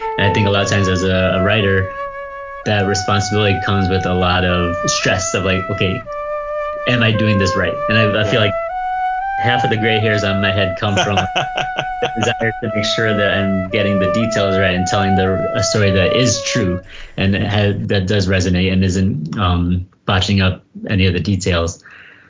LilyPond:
\new Staff \with { instrumentName = "flute" } { \time 4/4 \tempo 4 = 114 a'4 cis''4 e''4 cis''4~ | cis''4 fis''2.~ | fis''8 d''4 e''2 d''8~ | d''4. c''4 d''4 e''8~ |
e''8 fis''4 g''4 fis''8 e''4~ | e''8 fis''2.~ fis''8 | e''2 d''4 e''4 | fis''4 e''4 d''4 cis''4 | }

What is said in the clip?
And I think a lot of times as a, a writer, that responsibility comes with a lot of stress of like, okay, am I doing this right? And I, I feel like half of the gray hairs on my head come from the desire to make sure that I'm getting the details right and telling the a story that is true and that, that does resonate and isn't um, botching up any of the details.